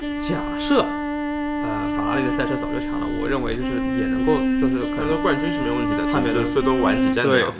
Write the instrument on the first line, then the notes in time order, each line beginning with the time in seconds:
viola
0.00 D4
3.59 C4
4.81 D4
6.59 C4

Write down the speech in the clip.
假设，呃，法拉利的赛车早就强了，我认为就是也能够，就是可能他们的冠军是没有问题的，汉密尔顿最多晚几站对样子。